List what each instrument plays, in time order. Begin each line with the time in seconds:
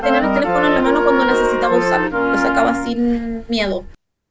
0.00 bassoon A3, clarinet C4, oboe C5, flute F5
0.21 bassoon G3, oboe A#4, flute D#5
0.42 bassoon F3, clarinet F4, oboe A4, flute F5
0.62 flute D#5
0.83 bassoon A#3, oboe A#4, flute C#5
1.26 bassoon D#3, clarinet F#4, flute C5
1.68 bassoon F3, clarinet F4, oboe A4
1.92 clarinet D#4
2.10 bassoon A#2, clarinet C#4, oboe F4, flute A#4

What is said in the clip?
tener el teléfono en la mano cuando necesitaba usarlo. Lo sacaba sin miedo.